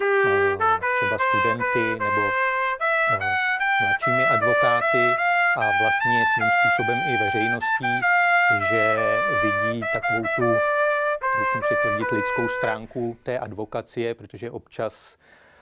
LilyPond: \new Staff \with { instrumentName = "trumpet" } { \time 4/4 \tempo 4 = 150 g'4. a'8 b'4 c''4 | b'4 c''2 e''4 | fis''4 g''4 e''4 d''4 | e''4 f''4 g''4 a''4 |
f''4 g''2 a''8 g''8 | f''4. e''4 d''4.~ | d''8 e''8 f''8 e''8 d''2 | c''4 d''4 b'2 | }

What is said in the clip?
eh, třeba studenty nebo eh, mladšími advokáty a vlastně svým způsobem i veřejností, že vidí takovou tu, troufnu si tvrdit, lidskou stránku té advokacie, protože občas,